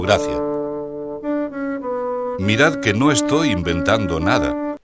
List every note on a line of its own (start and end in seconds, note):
0.00 1.19 D3
1.21 1.50 D4
1.50 1.80 C#4
1.80 2.39 B3
2.39 2.98 C#4
3.02 3.60 D4
3.60 4.18 C#4
4.18 4.77 D4